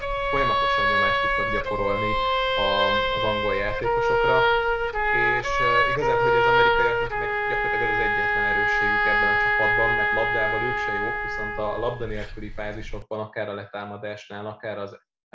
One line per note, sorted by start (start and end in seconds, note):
0.00 1.64 C#5
1.64 3.82 C5
3.83 4.92 A#4
4.93 5.43 G#4
5.43 5.98 C#5
6.00 7.09 A#4
7.10 12.00 G#4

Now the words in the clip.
folyamatosan nyomást tudtak gyakorolni az angol játékosokra, és igazából, hogy az amerikaiaknak meg gyakorlatilag ez az egyetlen erősségük ebben a csapatban, mert labdával ők se jók, viszont a labda nélküli fázisokban, akár a letámadásnál, akár az